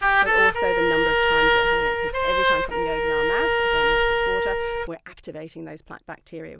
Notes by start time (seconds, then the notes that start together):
0.01 G4
0.25 A4
0.54 A#4
2.13 C5
2.70 A#4